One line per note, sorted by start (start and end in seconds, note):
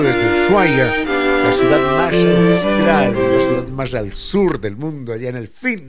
0.00 0.52 D4
0.00 0.54 F4
0.00 1.06 A#4
0.00 0.55 F5
0.54 1.06 D#4
0.54 1.05 G5
1.05 1.57 B3
1.05 1.57 D4
1.05 2.09 G4
1.05 1.57 F5
1.57 2.09 C4
1.57 1.83 E4
1.57 2.09 E5
1.86 2.10 G4
2.09 2.62 F3
2.09 2.35 F4
2.09 2.61 A4
2.09 3.13 D5
2.36 2.60 E4
2.60 3.12 G3
2.60 3.12 D4
2.60 3.14 B4
3.12 3.64 C3
3.12 3.67 E4
3.12 3.66 G4
3.12 3.65 C5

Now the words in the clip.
desde Ushuaia, la ciudad más austral, la ciudad más al sur del mundo, allá en el fin